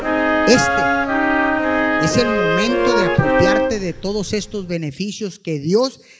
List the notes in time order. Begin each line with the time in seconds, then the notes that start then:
0.00 C4 D#4 G#4 D#5
0.53 C#4 F5
1.05 D#4 G4 D#5
1.57 C4 G#4
2.12 G#3 G#4 C5
2.66 A#3 F4 C#5
2.91 A#4
3.05 G#4
3.16 C4 D#4 G4 C5